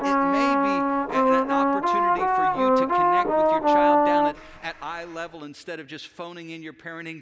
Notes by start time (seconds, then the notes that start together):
0.00 C#4
1.12 C4
1.46 C#4
1.82 F4
2.19 F#4
2.55 C4
2.88 F4
3.27 D#4
3.61 D4